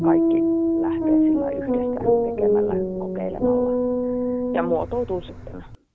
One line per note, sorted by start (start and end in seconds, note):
0.00 1.00 E4
1.00 1.33 D#4
1.33 1.67 C#4
1.67 2.00 B3
2.03 2.36 A#3
2.36 2.69 G#3
2.69 3.36 F#3
3.40 4.75 B3